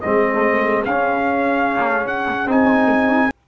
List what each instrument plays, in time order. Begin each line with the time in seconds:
0.00 tuba G#3, trombone C4, horn G#4, trumpet D#5
0.85 tuba C#4, trombone C#4, trumpet F5
2.07 trumpet F#5
2.47 tuba C4, trombone D#4, trumpet G#5